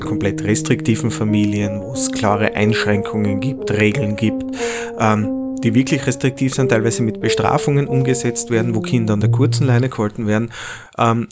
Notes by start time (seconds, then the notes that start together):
0.00 D#3
1.27 D#4
1.61 C#4
1.92 C4
2.29 A#3
2.59 G#3
2.92 A#3
3.24 C4
3.58 G#3
3.92 C#4
4.25 C4
4.56 A#3
5.21 C4
5.87 C#4
6.57 G3
7.21 A3
7.87 A#3
8.51 F3
9.20 A#2